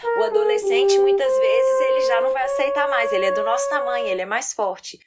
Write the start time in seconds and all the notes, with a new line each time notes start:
0.03 A#4
0.30 G#4
0.62 G4
1.22 C5
2.41 C#5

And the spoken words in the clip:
O adolescente, muitas vezes, ele já não vai aceitar mais. Ele é do nosso tamanho, ele é mais forte.